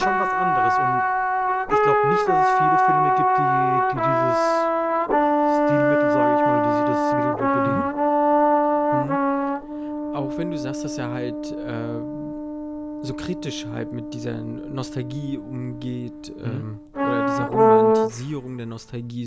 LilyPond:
\new Staff \with { instrumentName = "trombone" } { \time 4/4 \tempo 4 = 106 fis'2. gis'4 | fis'2. e'4~ | e'4 d'2.~ | d'4 cis'4 d'2 |
cis'4 d'2.~ | d'1~ | d'1~ | d'2 cis'4 a4 | }